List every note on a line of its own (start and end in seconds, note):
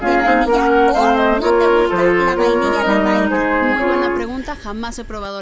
0.00 0.24 C#4
0.00 0.22 F4
0.00 0.47 G#4
0.00 0.47 F5
0.22 0.45 C4
0.22 0.46 D#4
0.45 0.92 A#3
0.45 0.94 C#4
0.45 0.93 A#4
0.45 0.93 F#5
0.93 1.42 A3
0.93 1.39 C4
0.93 1.41 C5
0.93 1.16 F5
1.16 1.39 D#5
1.39 1.89 A#3
1.39 2.81 F4
1.39 1.88 A#4
1.39 1.88 C#5
1.88 2.36 F3
1.88 2.36 A4
1.88 2.36 C5
2.36 2.59 A#3
2.36 3.30 A#4
2.36 2.81 C#5
2.62 2.85 G#3
2.81 3.30 G3
2.81 3.77 D#4
2.81 3.28 D#5
3.29 3.76 G#3
3.29 4.24 G#4
3.29 3.76 C5
3.76 4.24 C#3
3.76 4.25 F4
3.76 4.24 C#5